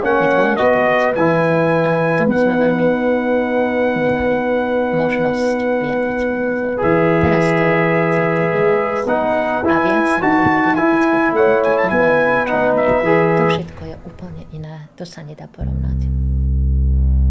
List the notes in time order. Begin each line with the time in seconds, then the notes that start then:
0.00 A#3 C#4 C#5 F#5
0.56 B3 F#4 B4 D#5
1.15 E3 E4 G#5
2.26 B3 D#4 F#5
6.77 E3 G#4 E5
8.52 G#3
9.05 B3 D#4 F#5
9.62 E4 G#5
10.21 D#4 F#4 A5
10.75 E4 G#5
11.32 A3 C#5 F#5
11.63 G#5
11.77 A5
11.89 B3 B4 G#5
12.45 D#4 F#5
12.76 E5
13.02 E3 G#4